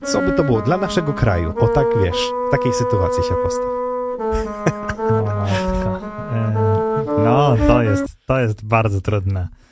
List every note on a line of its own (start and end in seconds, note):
0.01 0.52 C#4
0.52 1.55 G#3
1.55 2.07 A#3
2.09 4.17 B3
4.17 4.43 A3
4.43 4.95 G#3
4.96 5.22 A3
5.23 5.49 G#3
5.49 6.00 F#3
6.00 6.52 G#3
6.53 7.04 A3
7.04 7.56 D3
7.57 7.82 D4
7.82 8.06 C#4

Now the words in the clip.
Co by to było dla naszego kraju? O tak, wiesz, w takiej sytuacji się postaw. O matka. E, No, to jest, to jest bardzo trudne.